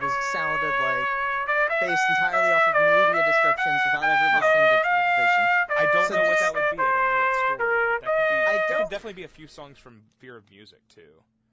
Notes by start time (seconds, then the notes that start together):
0.00 C#5
1.47 D5
1.69 E5
1.87 F#5
2.32 E5
2.73 D5
3.13 E5
3.57 F#5
4.01 G5
4.41 D#5
4.83 F5
5.69 D5
6.11 D#5
6.54 D5
6.78 C5
7.59 A#4
8.05 D#5